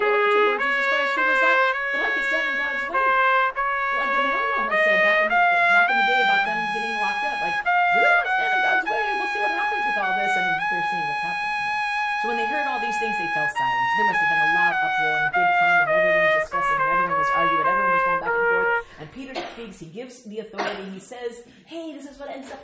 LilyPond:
\new Staff \with { instrumentName = "trumpet" } { \time 4/4 \tempo 4 = 102 gis'4 cis''4 c''4 cis''4~ | cis''4 c''4 cis''2 | dis''4 f''4 g''4 gis''4~ | gis''4 f''4 fis''4 gis''4~ |
gis''4 fis''4 gis''2~ | gis''2. ais''4 | gis''4 fis''4 f''4 dis''4 | cis''8 c''8 cis''4 c''4 ais'4 | }